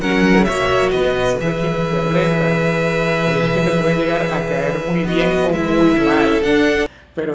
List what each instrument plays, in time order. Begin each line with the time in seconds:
0.00 cello F#3, viola C#4, violin A#4 F#5
0.44 cello A#3, violin C#5 E5
0.50 viola F#4
0.91 cello B3, violin B4 D#5
1.39 cello E3, viola G#4, violin E5
5.03 cello B3, viola F#4, violin D#5
5.50 cello G#3, viola E4, violin E5
5.97 cello C#4, violin A4
6.42 cello D4, viola D4, violin F#5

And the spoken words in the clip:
quienes te desafían, son de quienes te retan, por ellos que te pueden llegar a caer muy bien o muy mal, pero